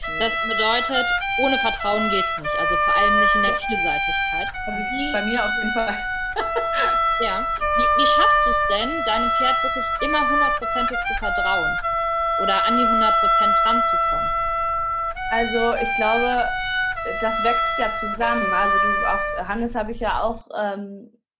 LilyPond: \new Staff \with { instrumentName = "oboe" } { \time 4/4 \tempo 4 = 99 e''4. f''8 g''4 e''4 | d''2 g''4. fis''8~ | fis''2~ fis''8 e''4.~ | e''8 d''2 e''4.~ |
e''8 d''4 e''8 f''16 g''16 f''4 e''8~ | e''1~ | e''4 fis''4 g''4 fis''4 | e''2 d''2 | }